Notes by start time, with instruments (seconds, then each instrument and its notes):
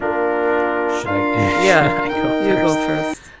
0.00 tuba A#3, trombone D4, horn F4, trumpet A#4
1.04 tuba D4, trombone F4, horn A#4, trumpet F5
2.09 trombone D#4, tuba D#4, trumpet G5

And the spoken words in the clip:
Should I? Yeah, should I go You first? go first.